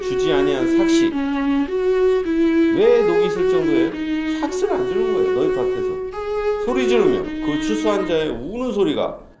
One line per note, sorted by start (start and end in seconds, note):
0.00 0.56 F#4
0.58 1.11 E4
1.11 1.67 C#4
1.68 2.23 F#4
2.24 2.80 E4
2.81 3.35 G#4
3.35 3.62 F#4
3.62 3.90 E4
3.93 4.48 D#4
4.48 6.12 F#4
6.12 6.68 G#4
6.69 7.23 F#4
7.23 8.34 D#4